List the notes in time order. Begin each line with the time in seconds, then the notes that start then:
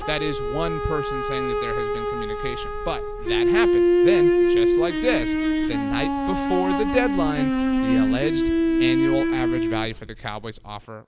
0.00 G#4
3.25 F4
4.89 D#4
5.70 C#4
7.34 C4
8.21 E4